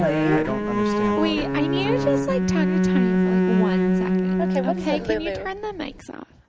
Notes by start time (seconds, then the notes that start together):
0.00 D#3
0.47 G#3
1.41 C#3
2.27 F#3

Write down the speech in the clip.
wait, I don't understand. Wait, what I need we're to just like talk to Tanya for like one second. Okay, what is okay, it, can you Lulu? turn the mics off?